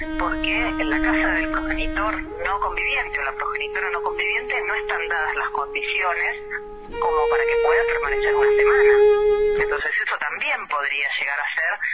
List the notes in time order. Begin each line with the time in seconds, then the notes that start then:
0.00 D#4
2.27 G#4
6.92 A#4
8.05 G#4